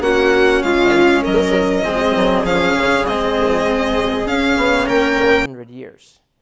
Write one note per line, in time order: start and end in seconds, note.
0.00 0.61 A#3
0.00 1.84 C#4
0.00 0.62 F#4
0.00 0.62 F#5
0.62 1.24 G#3
0.62 1.22 F4
0.62 1.23 F5
1.22 1.85 F#3
1.22 1.82 A#4
1.22 2.45 D#5
1.83 2.15 G#3
1.83 2.44 C4
1.83 4.85 G#4
2.15 2.43 F#3
2.43 2.74 F3
2.43 3.06 C#4
2.43 3.05 F5
2.76 3.06 C#3
3.06 4.25 G#3
3.06 4.27 C4
3.06 4.27 D#5
4.25 4.56 C#4
4.25 5.46 C#4
4.25 4.87 F5
4.56 4.87 B3
4.85 5.46 A#3
4.85 5.46 A#4
4.85 5.46 G5